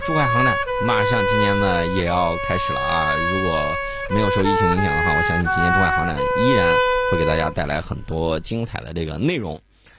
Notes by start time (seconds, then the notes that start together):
0.00 C#5
0.66 B4
2.05 C#5
4.09 B4
4.43 A4
4.75 G#4
5.44 F#4
6.16 B4